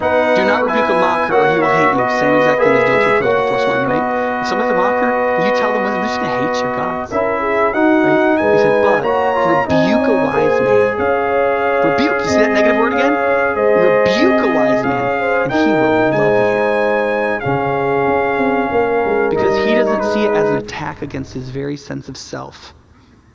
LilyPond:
<<
  \new Staff \with { instrumentName = "trumpet" } { \time 4/4 \tempo 4 = 93 fis''4 gis''4 fis''8 e''8 dis''4 | e''4 fis''4 dis''2~ | dis''2. e''4 | fis''4 gis''4 ais''4 gis''4~ |
gis''4 f''2 dis''4 | f''4 dis''2 f''4 | g''4 gis''2 f''4~ | f''2 dis''8. cis''16 b'4 | }
  \new Staff \with { instrumentName = "horn" } { \time 4/4 b'2 cis''4 b'4~ | b'4 cis''4 b'2~ | b'2. ais'8 gis'8 | fis'4 b'4 cis''4 dis''8 cis''8 |
c''4 cis''2 dis''4 | cis''4 c''4 dis''4 cis''8 c''8 | ais'4 c''2 gis'4~ | gis'4 ais'2 gis'4 | }
  \new Staff \with { instrumentName = "trombone" } { \time 4/4 dis'4 e'4 fis'2 | gis'4 fis'2.~ | fis'2. e'4 | dis'2 fis'8 f'8 dis'4 |
gis'1~ | gis'1 | dis'2. cis'4~ | cis'2 dis'2 | }
  \new Staff \with { instrumentName = "tuba" } { \time 4/4 b2 ais4 b4 | ais8 gis8 ais4 b2~ | b2. cis'4 | dis'4 gis4 ais4 c'4 |
ais8 gis8 cis'2 c'4 | cis'4 gis4 c'4 cis'4 | dis'4 gis2 cis4 | cis'8 c'8 ais8 gis8 g4 gis4 | }
>>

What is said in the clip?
do not rebuke a mocker or he will hate you. Same exact thing as don't throw pearls before swine, right? If someone's a mocker, you tell them wisdom, they're just going to hate your gods, right? But he said, but rebuke a wise man. Rebuke. You see that negative word again? Rebuke a wise man and he will love you because he doesn't see it as an attack against his very sense of self.